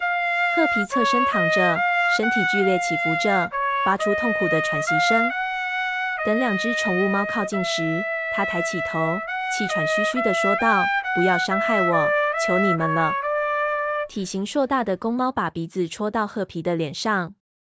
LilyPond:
\new Staff \with { instrumentName = "trumpet" } { \time 4/4 \tempo 4 = 136 f''2 cis''4 dis''4 | f''4 fis''4 f''2 | cis''4 dis''2 f''4 | fis''2 dis''2~ |
dis''4 e''2.~ | e''4 fis''4 dis''4 e''4 | g''4 fis''4 e''4 d''4 | e''4 cis''4 d''2 | }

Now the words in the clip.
褐皮侧身躺着，身体剧烈起伏着，发出痛苦的喘息声。等两只宠物猫靠近时，他抬起头，气喘吁吁的说道：“不要伤害我，求你们了。”体型硕大的公猫把鼻子戳到褐皮的脸上